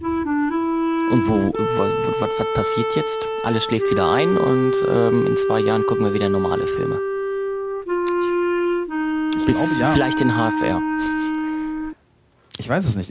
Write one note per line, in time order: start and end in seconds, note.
0.00 0.24 E4
0.24 0.49 D4
0.49 1.51 E4
1.51 3.77 A4
3.77 7.84 G4
7.85 8.87 F4
8.87 11.92 D#4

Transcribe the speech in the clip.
und wo, was, was, was passiert jetzt? Alles schläft wieder ein und ähm, in zwei Jahren gucken wir wieder normale Filme. Ich, ich Bis glaube ja. Vielleicht in HFR. Ich weiß es nicht.